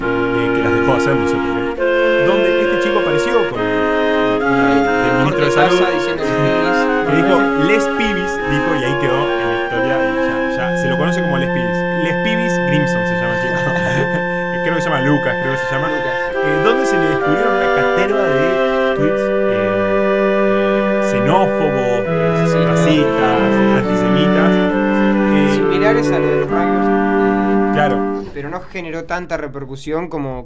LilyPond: <<
  \new Staff \with { instrumentName = "clarinet" } { \time 4/4 \tempo 4 = 68 ais'2 c''4 cis''4 | dis''4 f''4 cis''4 dis''8 f''16 fis''16 | f''8 cis''8 gis''4. g''4 gis''8~ | gis''4 a''2.~ |
a''2~ a''8 g''4 f''8~ | f''8 e''4 d''2~ d''8~ | d''4 e''8 d''8 c''4 d''4 | c''8 b'8 a'8 b'8 g'2 | }
  \new Staff \with { instrumentName = "clarinet" } { \time 4/4 f'2 c''4. ais'8 | gis'2 ais'4 gis'4~ | gis'2 cis''4 c''4~ | c''1~ |
c''2.~ c''8 d''8~ | d''8 c''4 b'2~ b'8~ | b'2 a'2~ | a'8 g'4 fis'8 d'2 | }
  \new Staff \with { instrumentName = "clarinet" } { \time 4/4 cis'2 f'2 | dis'4 cis'8 dis'8 f'4 dis'4 | cis'4. dis'8 f'4 e'4 | f'1~ |
f'2~ f'8 g'4.~ | g'1~ | g'4 gis'4 e'4 d'4~ | d'2 ais2 | }
  \new Staff \with { instrumentName = "cello" } { \time 4/4 ais,4 ais4 a4 ais4 | c'4 cis'8 c'8 ais4 c'4 | cis'4. c'8 ais4 c'4 | f1~ |
f4. f'4 e'4 b8~ | b8 c'4 g2~ g8~ | g4 e4 a8 g8 fis4 | g4 d4 g2 | }
>>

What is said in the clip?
eh, que las dejó hacer, no sé por qué. Donde este chico apareció con el, un- una Con del, el, con del el ministro corte de Salud. taza diciéndoles pibis. Que Bueno, dijo ese- Les Pibis, dijo, y ahí quedó en la historia y ya, ya se lo conoce como Les Pibis. Les Pibis Grimson se llama el chico. Creo que se llama Lucas, creo que se llama. Lucas. Eh, donde se le descubrieron una caterva de tweets eh, eh, xenófobos, eh, Racistas, antisemitas. Eh, Similares a lo de los rugbyers, eh, claro, pero no generó tanta repercusión como,